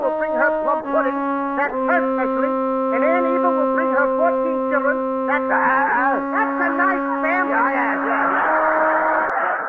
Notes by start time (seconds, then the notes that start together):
0.00 D#4
0.83 C#4
1.69 C4
5.92 C#4
8.44 D#4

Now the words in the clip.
will bring her plum pudding. That's her specialty. And Aunt Eva will bring her 14 children. That's, Ah, that's a nice family. yeah, yeah, yeah, yeah.